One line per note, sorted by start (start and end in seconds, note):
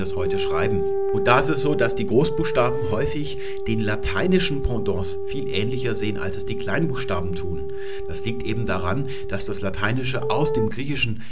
0.00 2.14 G4
2.14 3.19 A4
3.19 10.16 G4
10.18 10.71 A4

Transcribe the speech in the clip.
das heute schreiben. Und da ist es so, dass die Großbuchstaben häufig den lateinischen Pendants viel ähnlicher sehen, als es die Kleinbuchstaben tun. Das liegt eben daran, dass das Lateinische aus dem Griechischen